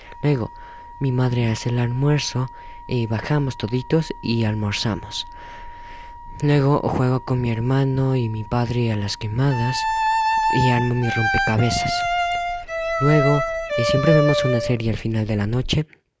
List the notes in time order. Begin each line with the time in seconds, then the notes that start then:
0.00 A#5
9.50 A5
11.02 G5
11.58 F5
12.67 E5
13.69 D5